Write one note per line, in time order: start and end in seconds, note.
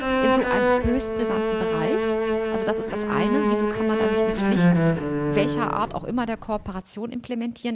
0.00 0.41 C4
0.42 0.81 B3
0.81 2.88 A3
2.92 3.74 G#3
3.74 4.36 A3
4.37 4.56 G3
4.56 4.75 F3
4.75 4.96 E3
4.99 5.82 D3